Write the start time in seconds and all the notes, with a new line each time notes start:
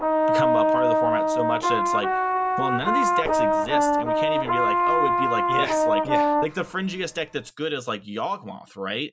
0.00 D#4
1.62 F4
2.02 F#4
2.84 F4
3.27 D#4
3.69 D4
4.05 D#4
4.47 F4
5.67 D#4
6.07 D4